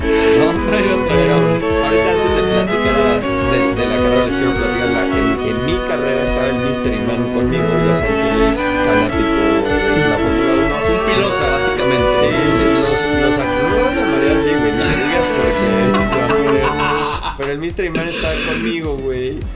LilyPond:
<<
  \new Staff \with { instrumentName = "violin" } { \time 4/4 \tempo 4 = 112 a'4 b'2 cis''4 | dis''4 e''4 cis''4 dis''4 | fis''4. e''8 dis''2~ | dis''2 e''2 |
g''4 e''4 fis''4 e''4~ | e''4 fis''4 d''4 e''4 | fis''4 g''2 fis''4~ | fis''4 e''2 fis''4 | }
  \new Staff \with { instrumentName = "violin" } { \time 4/4 e'4. fis'8 gis'4 a'4~ | a'4 gis'4 fis'2~ | fis'1~ | fis'2 gis'4 a'4 |
b'4 a'2. | cis''2 b'4 a'4~ | a'4 b'4 a'2 | b'2 a'2 | }
  \new Staff \with { instrumentName = "viola" } { \time 4/4 cis'4 b4 e'2 | fis'4 b4 cis'4 b4 | cis'8 b8 cis'4 b2~ | b2. cis'4 |
d'4 e'4 d'4 e'4 | a'8 g'8 fis'2 e'4 | d'2 e'4 d'4~ | d'2 cis'4 a4 | }
  \new Staff \with { instrumentName = "cello" } { \time 4/4 a4 gis4 e4 a4 | gis8 fis8 gis4 ais4 b4 | ais2 b2~ | b4 b,4 e4 a4 |
b4 cis'4 d'4 cis'4 | a4 ais4 b4 cis'4 | d'4 b4 cis'4 d'8 cis'8 | b8 a8 g4 a4 d4 | }
>>